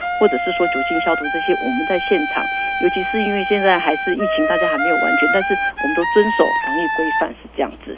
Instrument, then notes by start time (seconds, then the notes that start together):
trumpet
0.00 F5
1.23 G5
4.18 D#5
4.78 F5
5.40 G5
5.76 G#5
6.01 A#5
6.62 A5